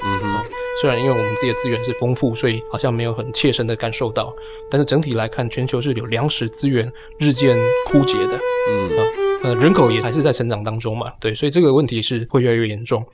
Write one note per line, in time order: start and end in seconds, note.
0.00 0.20 B4
0.20 0.46 A#4
0.51 2.02 B4
2.02 7.36 A4
7.36 7.87 B4
7.89 8.39 F#4
8.39 8.88 B4
8.88 9.13 A4
9.16 9.41 G4
9.41 10.42 F#4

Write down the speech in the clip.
嗯哼、哦，虽然因为我们自己的资源是丰富，所以好像没有很切身的感受到，但是整体来看，全球是有粮食资源日渐枯竭的。嗯啊，呃，人口也还是在成长当中嘛。对，所以这个问题是会越来越严重。